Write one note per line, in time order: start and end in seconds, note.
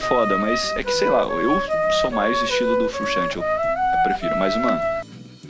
0.00 0.82 D#5
0.84 1.26 B4
1.27 1.68 C#5
1.68 2.10 D#5
2.10 2.49 C#5
2.49 2.91 B4
2.92 3.34 C#5
3.37 3.58 D#5
3.58 3.75 E5
3.75 4.17 F#5
4.20 5.03 E5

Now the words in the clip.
foda, mas é que sei lá, eu sou mais estilo do Frustrante, eu prefiro. Mas, mano,